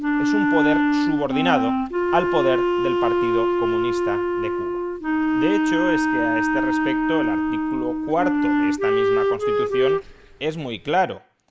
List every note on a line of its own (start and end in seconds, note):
0.00 1.25 D4
1.26 1.88 C4
1.90 5.00 F4
5.00 8.13 D#4
8.15 8.78 D4
8.78 9.38 G4
9.38 9.69 G#4
9.69 10.00 G4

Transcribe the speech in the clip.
es un poder subordinado al poder del Partido Comunista de Cuba. De hecho, es que a este respecto el artículo cuarto de esta misma Constitución es muy claro